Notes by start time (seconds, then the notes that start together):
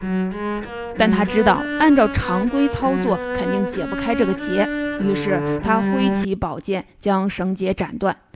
0.01 F#3
0.32 G#3
0.64 A#3
0.97 F#3
1.26 B3
1.55 D4
1.87 C#4
2.20 B3
2.47 A#3
2.84 F#3
3.11 B3
3.76 C#4
4.38 D4
5.02 D3
5.61 G3